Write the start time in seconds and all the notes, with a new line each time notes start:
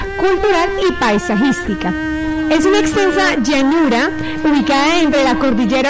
0.00 G4
0.82 F4
1.67 D#4
2.91 D4
3.34 D#4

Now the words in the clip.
cultural y paisajística. Es una extensa llanura ubicada entre la cordillera